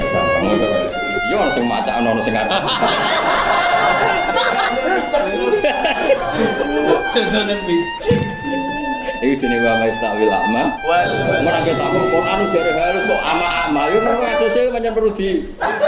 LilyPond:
\new Staff \with { instrumentName = "violin" } { \time 4/4 \tempo 4 = 131 cis''4 dis''4 f''4 fis''8 ais''8 | gis''2 f''2~ | f''2.~ f''8 gis''8~ | gis''4. g''2~ g''8~ |
g''8 ais''4 a''2~ a''8~ | a''8 g''4 a''2 g''8~ | g''4. e''2 f''8 | g''4 f''4 e''4 d''4 | }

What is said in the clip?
Gampang. Yo ono sing maca ono sing arep. Contohnya. Iku jenenge wa maistawil ama. Wal. Mun nek takok Quran jare halus kok ama-ama. Yo mergo kasuse pancen perlu di